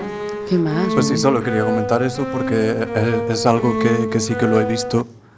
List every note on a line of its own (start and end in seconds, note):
0.00 0.71 G#3
0.71 1.43 A3
1.43 2.14 B3
2.14 2.85 C4
2.85 3.57 A#3
3.58 4.28 A3
4.28 5.00 B3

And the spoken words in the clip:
¿Qué más? Pues sí, solo quería comentar eso porque es algo que, que sí que lo he visto